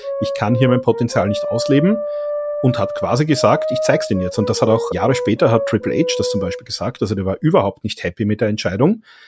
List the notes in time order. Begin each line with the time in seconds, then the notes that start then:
0.00 C#5
0.43 C5
0.87 A#4
1.10 C5
1.25 D5
3.28 D#5
4.11 C#5
4.33 B4
4.54 A#4
4.93 B4
5.36 C#5
5.80 B4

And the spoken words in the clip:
ich kann hier mein Potenzial nicht ausleben und hat quasi gesagt, ich zeig's den jetzt. Und das hat auch Jahre später hat Triple H das zum Beispiel gesagt. Also der war überhaupt nicht happy mit der Entscheidung,